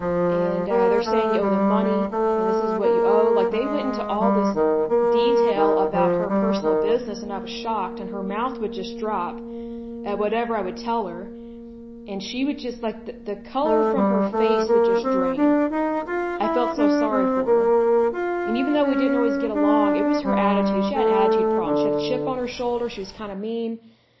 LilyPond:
\new Staff \with { instrumentName = "bassoon" } { \time 4/4 \tempo 4 = 86 f4 ais8 a8 g4 a4 | ais4 gis4 g8 dis8 ais4 | dis8 f8 g8 dis8 ais2~ | ais1~ |
ais2.~ ais8 a8 | g8 a8 ais8 c'8 d'8 dis'8 f'8 e'8 | d'8 c'8 ais4 f'4 cis'4 | d'4 g4 a4 d4 | }